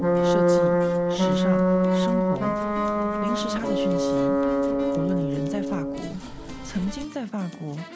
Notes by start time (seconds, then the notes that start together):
0.00 F3
1.17 F#3
2.39 G#3
3.61 C#3